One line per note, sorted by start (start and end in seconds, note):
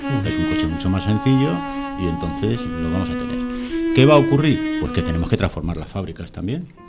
0.00 0.23 C#4
0.23 0.69 D#4
0.69 2.53 C#4
2.54 3.69 B3
3.70 4.39 E4
4.39 4.85 D#4
4.85 5.31 B3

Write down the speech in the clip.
es un coche mucho más sencillo y entonces lo vamos a tener. ¿Qué va a ocurrir? Pues que tenemos que transformar las fábricas también.